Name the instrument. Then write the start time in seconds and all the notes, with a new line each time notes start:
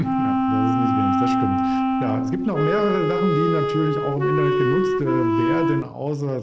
clarinet
0.00 C4
2.52 G#4
4.17 F#4
5.02 E4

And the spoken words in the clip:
ja, das ist nicht wenig, das stimmt. Ja, es gibt noch mehrere Sachen, die natürlich auch im Internet genutzt äh, werden, außer